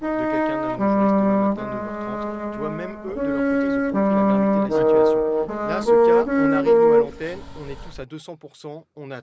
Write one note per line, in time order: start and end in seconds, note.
0.00 0.78 D#4
0.78 1.55 G3
1.55 3.11 G#3
3.15 3.92 C#4
3.93 4.68 G3
4.68 5.45 D#3
5.47 5.84 G#3
5.84 6.23 A#3
6.24 6.63 C#4
6.63 7.02 A#3